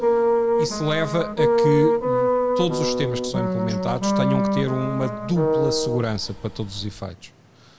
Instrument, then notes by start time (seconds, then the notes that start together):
bassoon
0.00 A#3
0.69 G#3
1.36 A#3
1.99 B3
2.66 B2
3.32 F#3
4.00 G3
4.65 G#3
5.34 D#3